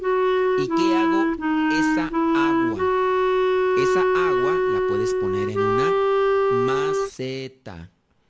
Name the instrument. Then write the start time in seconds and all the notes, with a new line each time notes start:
clarinet
0.00 F#4
0.66 E4
1.37 D#4
2.10 E4
2.75 F#4
5.53 G4